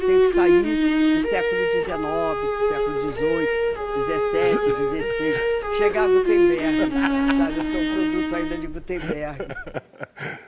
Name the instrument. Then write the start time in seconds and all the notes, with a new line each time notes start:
viola
0.00 F#4
0.33 F4
0.63 D#4
1.24 A#4
1.89 G#4
3.16 A#4
3.75 G#4
4.99 A#4
5.62 G#4
5.94 F#4
6.24 F4
6.59 D#4
6.90 C#4
7.48 D#4